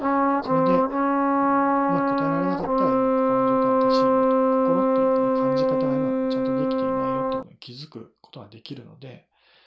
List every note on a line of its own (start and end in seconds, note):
0.00 0.43 C#4
0.46 0.89 C4
0.89 2.63 C#4
2.64 7.43 C4